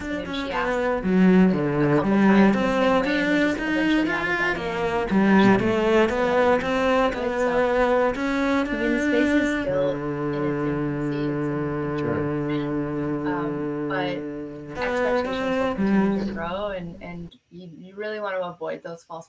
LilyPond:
\new Staff \with { instrumentName = "cello" } { \time 4/4 \tempo 4 = 118 d'8 cis'8 b4 fis4 d4 | g4 c'4 d'4 dis'4 | f'4 ais4 g4 a4 | b4 c'4 b2 |
cis'4 d'2 d4~ | d1~ | d1~ | d4 b4 c'4 g4 | }